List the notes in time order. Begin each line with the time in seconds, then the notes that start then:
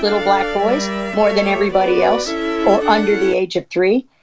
0.00 D4 A4 D5 F5
0.57 G3 A#4 E5
1.14 A3 A4 C#5
1.44 G4
1.68 B3 F#4 B4 D5
2.25 C#4 E4 A4 E5
2.80 D4 F#5
3.06 C#4 E4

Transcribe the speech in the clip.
little black boys more than everybody else or under the age of three.